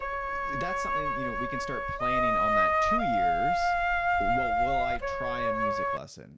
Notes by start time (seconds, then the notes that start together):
0.00 C#5
1.99 D#5
2.99 F5
5.00 C#5